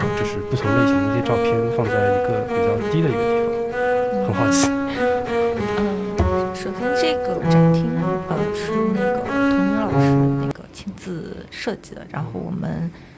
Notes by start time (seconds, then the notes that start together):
0.00 G#3
0.63 C#4
1.23 A#3
1.86 B3
2.48 A#3
2.79 G#3
3.09 A#3
3.71 B3
4.32 C#4
4.95 B3
5.26 A#3
5.58 G#3
6.19 F#3
6.80 B3
7.43 E3
8.00 F#3
8.35 G#3
8.66 A3
8.95 B3
9.27 C#4
9.91 C#3